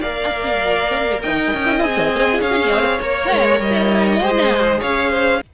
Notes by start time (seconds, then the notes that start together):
0.00 A#3 A#4 D5 F5
1.22 D#4 D#5 G5
1.53 C#4
1.80 C4 G#4 G#5
2.39 C#4 C#5 F5
2.69 C4
3.00 A#3 A#4 C#5
3.31 G#3
3.60 G3 D#5
4.20 G#3 G#4 C5
4.80 C#4 C#5 F5
5.09 C5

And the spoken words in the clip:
hace un montón de cosas. Con nosotros el señor Fer Terragona.